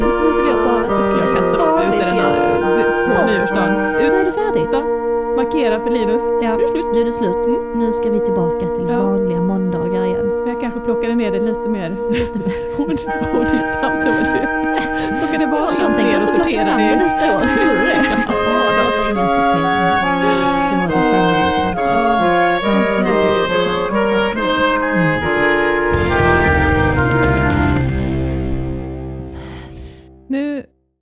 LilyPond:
<<
  \new Staff \with { instrumentName = "flute" } { \time 4/4 \tempo 4 = 69 d''4 dis''4 f''4 g''4~ | g''4 f''2.~ | f''1~ | f''2. g''4~ |
g''2 gis''4 g''4 | gis''4 dis''4 f''8 fis''8 gis''4 | fis''4 f''4 dis''4 cis''4 | c''4 ais'2. | }
  \new Staff \with { instrumentName = "oboe" } { \time 4/4 ais'1~ | ais'1~ | ais'1~ | ais'1~ |
ais'1 | gis'4 c''4 cis''2 | c''4 cis''4. c''4 ais'8 | c''8 gis'4. g'4 f'4 | }
  \new Staff \with { instrumentName = "clarinet" } { \time 4/4 f'4 g'4 f'2 | dis'4 d'2.~ | d'1~ | d'2. dis'4~ |
dis'2 f'4 dis'4~ | dis'4 gis'2 cis'4 | dis'4 gis'8 f'8 ais'8 g'8 gis'8 ais'8 | dis'4 f'4. dis'4 d'8 | }
  \new Staff \with { instrumentName = "bassoon" } { \time 4/4 ais8 a8 g8 f8 dis8 d8 dis8 f8 | g8 dis8 ais2.~ | ais1~ | ais2. dis'4~ |
dis'2 d'4 dis'4 | c'4 gis4 cis'4 f4 | dis4 cis8 f8 g8 dis8 f8 g8 | gis4 d4 dis4 ais,4 | }
>>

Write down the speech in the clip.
Mm. Nu vill jag bara att det ska Jag bli kastar också ut vanligt den igen. de- på Bort. nyårsdagen. Ut, Nu är det färdigt. så. Markera för Linus. Ja. Nu är det slut. Nu är det slut. Mm. Nu ska vi tillbaka till Ja. vanliga måndagar igen. Men jag kanske plockade ner det lite mer Lite mer. ord- ordningsamt än vad du plockade Jag, varsamt jag tänkte ner och inte plocka fram sorterade. det nästa år. Gjorde du det? Ja, Nej, då. det var ingen sortering här. Det var det Ja. sannoliken inte. Åh, Nej, nu är det herregud slut. Josanna. Ja, nu är det slut. Nu är det slut. Nu